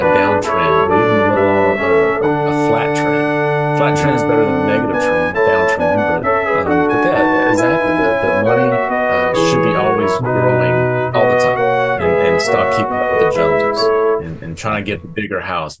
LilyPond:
<<
  \new Staff \with { instrumentName = "trumpet" } { \time 4/4 \tempo 4 = 135 b'4 cis''4 d''4 e''4~ | e''4 fis''2.~ | fis''2. gis''4 | a''4 gis''8 fis''8 e''4 fis''8 gis''8 |
a''4 gis''2 fis''8 e''8 | dis''4 cis''2 b'4~ | b'4 dis''4 fis''4 e''4~ | e''4 dis''4 e''4 cis''4 | }
  \new Staff \with { instrumentName = "horn" } { \time 4/4 fis'8 gis'8 a'2 b'4 | a'1~ | a'2. b'4 | cis''4 d''4 cis''8 b'8 a'4 |
b'2 cis''2 | b'2 ais'4 fis'4~ | fis'4 b'4 cis''4 b'4 | cis''4 b'2 a'4 | }
  \new Staff \with { instrumentName = "trombone" } { \time 4/4 d'4 e'4 d'2 | cis'4 d'2.~ | d'1 | e'4 d'4 a'8 gis'8 fis'4~ |
fis'4 e'2 fis'4~ | fis'4 gis'4 fis'8 e'8 dis'4~ | dis'4 fis'2 gis'4 | fis'2 e'2 | }
  \new Staff \with { instrumentName = "tuba" } { \time 4/4 b4 a8 g8 fis4 g4 | a4 d2.~ | d4 d'4 c'4 b4 | a4 b4 cis'4 d'4 |
dis'4 e'8 dis'8 cis'8 b8 ais4 | b4 e4 fis4 b,4~ | b,4 b4 ais4 gis4 | ais4 b8 a8 gis4 a4 | }
>>